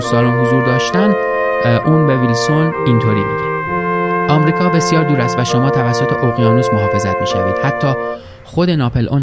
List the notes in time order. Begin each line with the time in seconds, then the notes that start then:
0.00 A#3 F4 A#4 D5
0.90 A3 C5 D#5
1.83 A#3 A#4 D5
2.71 D#3 G4 C5
3.65 F3 F4 A4
5.47 A#3 A#4 D5
6.35 A3 C5
7.28 A#3 D5
7.73 A#4